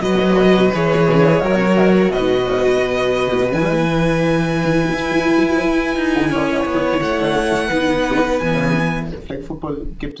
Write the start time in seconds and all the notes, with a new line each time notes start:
0.00 F#3 F#4 B4 D#5
0.73 E3 G#4 C#5
1.42 F#3 F#4 A#4
2.09 B2 B4 D#5
3.52 E3 E4 G#5
4.91 E4
5.95 D#4
6.30 C#4 C#5
6.65 B3
7.00 A3 F#5
7.67 B3 D#4 B4
8.38 E3 B3 G#5